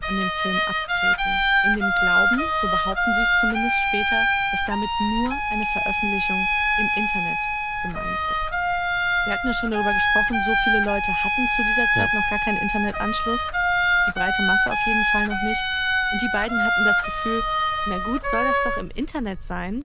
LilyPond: \new Staff \with { instrumentName = "oboe" } { \time 4/4 \tempo 4 = 102 dis''4. f''8 g''4 f''4 | dis''4 f''4 g''2 | ais''4 gis''2.~ | gis''4. dis''4 f''4.~ |
f''8 gis''4 g''4 gis''4.~ | gis''2 dis''4 f''4 | fis''4 gis''4 fis''2 | f''4 dis''2 cis''4 | }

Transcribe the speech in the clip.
an dem Film abtreten. In dem Glauben, so behaupten sie es zumindest später, dass damit nur eine Veröffentlichung im Internet gemeint ist. Wir hatten ja schon darüber gesprochen, so viele Leute hatten zu dieser Zeit Ja. noch gar keinen Internetanschluss, die breite Masse auf jeden Fall noch nicht. Und die beiden hatten das Gefühl, na gut, soll das doch im Internet sein,